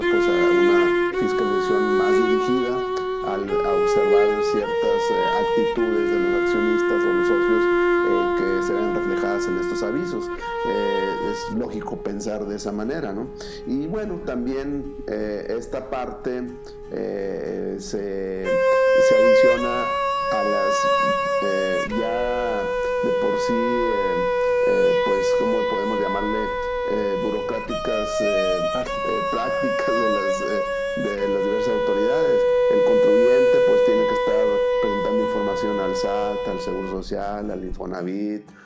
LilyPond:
\new Staff \with { instrumentName = "violin" } { \time 4/4 \tempo 4 = 52 f'4 fis'2 gis'4 | ais'4 f'2.~ | f'4 ais'4 gis'2~ | gis'1 |
c''4 cis''2 b'4~ | b'1 | dis''4 cis''2 b'4~ | b'1 | }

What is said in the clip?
pues una fiscalización más dirigida al, a observar ciertas eh, actitudes de los accionistas o los socios eh, que se ven reflejadas en estos avisos. Eh, es lógico pensar de esa manera, ¿no? Y bueno, también esta parte se, se adiciona a las ya de por sí, pues, ¿cómo podemos llamarle? burocráticas prácticas de las de las diversas autoridades. El contribuyente pues tiene que estar presentando información al SAT, al Seguro Social, al Infonavit,